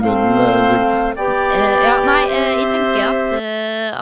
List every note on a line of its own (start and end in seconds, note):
0.00 1.15 A3
0.00 1.16 C4
0.00 1.15 C5
0.00 1.13 F5
1.15 2.29 B3
1.15 3.40 G4
1.15 2.28 D5
1.15 2.28 G5
2.28 3.40 C4
2.28 3.40 C5
2.28 3.40 E5